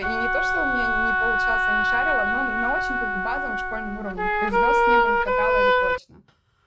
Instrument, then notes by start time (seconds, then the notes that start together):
oboe
0.01 F#4
4.16 G#4
4.51 A#4
5.25 B4